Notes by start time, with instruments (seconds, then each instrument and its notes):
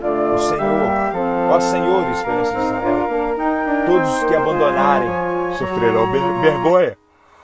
0.00 bassoon D3, saxophone A3, flute F4 D5
0.57 bassoon G3, saxophone A#3, flute G4 E5
1.10 bassoon F3, saxophone C4, flute A4 F5
2.23 bassoon A#3, saxophone D4, flute A#4
2.53 bassoon C4, saxophone D#4
2.80 bassoon D4, saxophone F4
3.08 bassoon A#3, saxophone D4
3.36 bassoon D#4, saxophone D#4, flute G5
3.65 bassoon D4
3.90 bassoon C4, flute C5
4.19 bassoon A#3
4.46 bassoon G#3, saxophone F4
4.52 flute G#5
4.75 bassoon G3
5.04 bassoon F3, flute C#5
5.59 bassoon F#3, saxophone F#4, flute A#5
6.16 saxophone F4